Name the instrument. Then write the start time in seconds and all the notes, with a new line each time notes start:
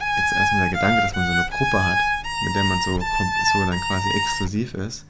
violin
0.00 G#5
0.73 F5
1.13 F#5
1.51 G#5
2.23 A#5
3.00 A5
3.71 A#5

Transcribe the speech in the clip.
jetzt erstmal der Gedanke, dass man so eine Gruppe hat, mit der man so, so dann quasi exklusiv ist.